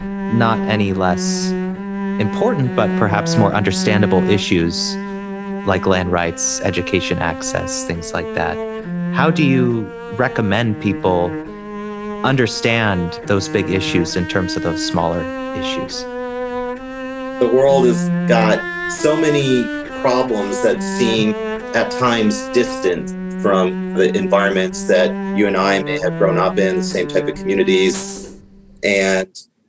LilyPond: \new Staff \with { instrumentName = "cello" } { \time 4/4 \tempo 4 = 68 g4 fis4 g4 fis8 e8 | fis4 g2 c'4~ | c'4 a4 f4 ais4 | dis4 gis4 ais4 dis4 |
dis'4 c'4 b4 c'4 | f4 f'8 e'8 d'8 c'8 b8 g8 | a8 b8 c'4 fis2 | g4 d8 e8 fis8 d8 g4 | }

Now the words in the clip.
not any less important, but perhaps more understandable issues like land rights, education access, things like that. How do you recommend people understand those big issues in terms of those smaller issues? The world has got so many problems that seem at times distant from the environments that you and I may have grown up in, the same type of communities. And